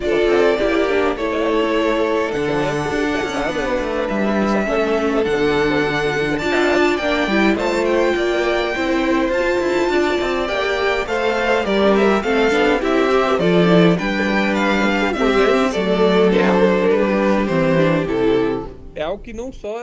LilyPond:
<<
  \new Staff \with { instrumentName = "violin" } { \time 4/4 \tempo 4 = 103 d''2 cis''2 | fis''2. e''4~ | e''4 fis''2 a''4 | g''4 a''8 g''2~ g''8 |
a''2 g''4 f''4 | d''8 e''8 f''4 e''4 d''4 | g''4 f''4 e''4 d''4 | c''4 b'4 c''4 a'4 | }
  \new Staff \with { instrumentName = "violin" } { \time 4/4 a'4 g'4 a'2~ | a'2 b'2 | a'2. d''4~ | d''4 c''4 d''4 c''4~ |
c''4 d''2 c''4 | ais'4 a'4 g'4 a'4 | b'2 g'4 a'4~ | a'4 g'2. | }
  \new Staff \with { instrumentName = "viola" } { \time 4/4 f'4 e'8 d'8 e'2 | d'1 | cis'4 d'2 f'4 | d'8 e'8 f'2 e'4 |
f'2 g'4 a'4 | g'4 c'8 d'8 e'8 g'8 f'8 e'8 | d'2 c'4 a4 | d'2 c'8 d'8 e'4 | }
  \new Staff \with { instrumentName = "cello" } { \time 4/4 d'8 c'8 ais4 a2 | d4 d'8 cis'8 b8 a8 g4 | a4 d2 d'4 | ais8 g8 a4 ais4 c'4 |
f'8 e'8 d'8 c'8 ais4 a4 | g4 a8 b8 c'4 f4 | g2 c'4 fis4~ | fis4 g4 e4 c4 | }
>>